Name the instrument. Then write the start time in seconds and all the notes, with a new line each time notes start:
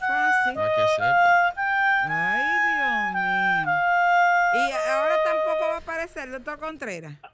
clarinet
0.00 F#5
0.54 D#5
0.99 F5
1.56 G5
2.08 G#5
3.13 G5
3.64 F5
4.71 D#5